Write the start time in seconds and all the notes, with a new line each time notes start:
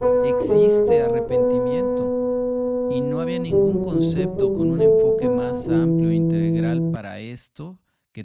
0.01 B3
0.48 G#3
0.87 A#3
1.29 B3
3.50 G3
3.72 F#3
3.91 E3
4.16 F#3
4.36 G3
4.56 E3
4.77 A3
5.21 B3
5.66 E3